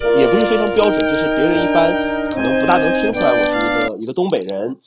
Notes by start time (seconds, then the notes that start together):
0.00 A#3 F4 A#4 D5
0.76 D#4 G5
1.56 D4
2.33 C4 C5 G#5
3.11 B3 D4 D5 G5
3.53 F5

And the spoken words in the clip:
也不是非常标准，就是别人一般可能不大能听出来我是一个一个东北人。